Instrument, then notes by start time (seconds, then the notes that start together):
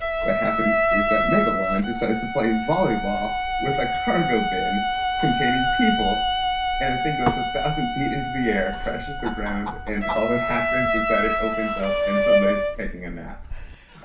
violin
0.00 E5
1.83 F#5
10.00 E5
11.84 D5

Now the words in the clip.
what happens is that Megalon decides to play volleyball with a cargo bin containing people, and the thing goes a thousand feet into the air, crashes the ground, and all that happens is that it opens up and somebody's taking a nap.